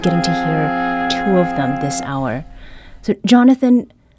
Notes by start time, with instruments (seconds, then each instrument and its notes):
0.00 bassoon F3, clarinet C4, oboe G#4, flute F5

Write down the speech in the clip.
getting to hear two of them this hour. So, Jonathan,